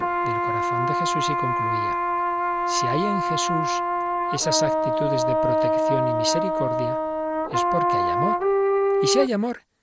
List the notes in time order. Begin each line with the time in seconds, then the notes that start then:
0.00 F4
4.41 D#4
7.52 F4
8.40 G4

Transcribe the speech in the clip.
del corazón de Jesús y concluía, si hay en Jesús esas actitudes de protección y misericordia, es porque hay amor. Y si hay amor,